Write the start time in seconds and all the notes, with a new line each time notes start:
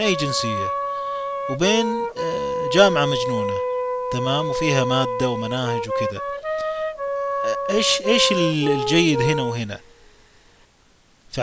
0.00 C#5
1.58 A#4
2.14 B4
5.62 A#4
5.86 C5
6.13 C#5
6.42 D#5
6.95 C#5
8.01 C5
8.58 G#4
9.09 A#4